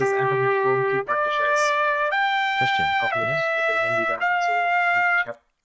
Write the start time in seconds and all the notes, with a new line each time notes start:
0.00 G4
1.07 D5
2.11 G5
3.11 E5
4.20 F5